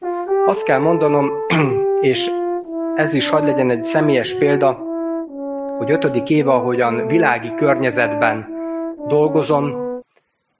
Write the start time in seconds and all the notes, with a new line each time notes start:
0.02 F4
0.27 G4
0.53 A4
1.59 G4
2.10 F4
2.63 E4
3.16 D4
3.70 E4
4.22 F#4
4.75 E4
5.27 C#4
6.33 B3
6.82 A3
7.38 E4
7.88 D4
8.44 E4
8.97 D4
9.20 C#4
9.49 B3